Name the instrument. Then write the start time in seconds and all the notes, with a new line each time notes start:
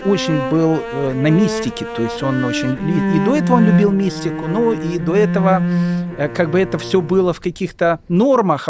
cello
0.00 C4
0.55 A#3
1.11 A3
1.67 A#3
2.20 D4
2.78 G3
3.34 F3
3.87 D#3
4.99 F3
6.10 A#2